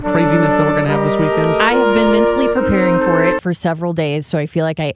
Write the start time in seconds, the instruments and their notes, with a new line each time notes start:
0.00 bassoon F#3, clarinet D4, oboe A4, flute D5
0.85 bassoon G3, clarinet G4, oboe A#4, flute D#5
1.29 bassoon A3
1.69 bassoon A#3, clarinet F4, flute D5
2.55 bassoon C4, clarinet D#4, flute C5
2.99 oboe A4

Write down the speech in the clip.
craziness that we're going to have this weekend? I have been mentally preparing for it for several days, so I feel like I